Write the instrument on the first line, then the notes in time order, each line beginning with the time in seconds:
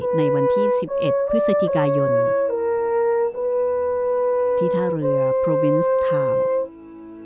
horn
0.00 B4
0.87 C#5
1.27 D5
1.67 C#5
2.49 A#4
3.34 B4
5.01 C5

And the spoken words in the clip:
ในวันที่ 11 พฤศจิกายน ที่ท่าเรือ Provincetown